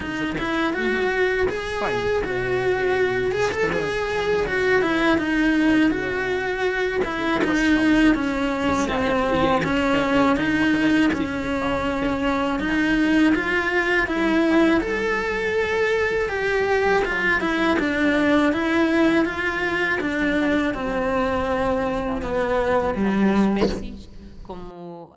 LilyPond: \new Staff \with { instrumentName = "cello" } { \time 4/4 \tempo 4 = 81 dis'8 e'8 fis'4 gis'4 fis'4~ | fis'8 gis'16 a'16 gis'4 fis'8 e'8 dis'4 | fis'4. e'8 dis'4 cis'4 | c'4 cis'4 dis'4 cis'4~ |
cis'4 dis'4 f'4 e'4 | a'2 g'4 f'8 e'8 | d'4 e'4 f'4 d'4 | c'2 b4 g4 | }